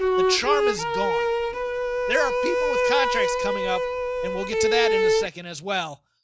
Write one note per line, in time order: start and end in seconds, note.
0.00 0.38 F#4
0.43 0.78 G#4
0.78 1.53 A#4
1.53 4.50 B4
4.50 5.25 A4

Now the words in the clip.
The charm is gone. There are people with contracts coming up, and we'll get to that in a second as well.